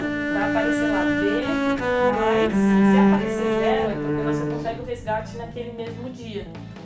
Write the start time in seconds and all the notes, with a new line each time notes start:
0.00 D4
1.43 C#4
1.79 B3
2.14 A3
2.52 G3
3.19 A3
3.93 D3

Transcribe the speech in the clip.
vai aparecer lá D mais. Se aparecer zero, é porque você consegue o resgate naquele mesmo dia.